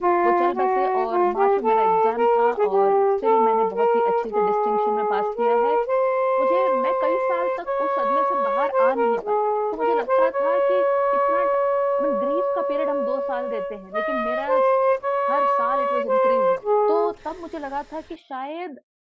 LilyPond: \new Staff \with { instrumentName = "saxophone" } { \time 4/4 \tempo 4 = 112 f'4 fis'4 f'8 g'8 a'4 | ais'8. gis'16 g'4 a'4 ais'4 | gis'2 ais'4 c''4~ | c''2~ c''16 cis''4.~ cis''16~ |
cis''16 c''8 ais'8 gis'4 ais'8 c''8 cis''8.~ | cis''1~ | cis''2 dis''4 c''4 | cis''2 c''4 gis'4 | }